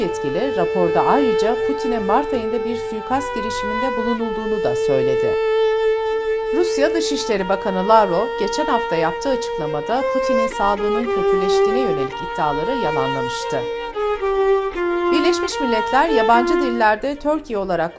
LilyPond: \new Staff \with { instrumentName = "violin" } { \time 4/4 \tempo 4 = 114 a'1~ | a'2 b'2 | a'1~ | a'2 ais'2~ |
ais'2. c''4 | ais'8 gis'8 g'2 ais'4~ | ais'2~ ais'8 gis'8 g'4 | f'4. ais'4 a'8 f'4 | }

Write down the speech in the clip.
yetkili raporda ayrıca Putin'e Mart ayında bir suikast girişiminde bulunulduğunu da söyledi. Rusya Dışişleri Bakanı Lavrov geçen hafta yaptığı açıklamada Putin'in sağlığının kötüleştiğine yönelik iddiaları yalanlamıştı. Birleşmiş Milletler yabancı dillerde Türkiye olarak